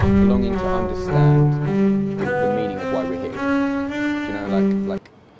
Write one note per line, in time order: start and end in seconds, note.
0.00 0.54 G3
0.54 1.10 F#3
1.10 1.65 D3
1.65 2.20 G3
2.24 2.77 B3
2.77 3.33 C4
3.35 3.89 C#4
3.89 4.44 D4
4.44 4.98 G3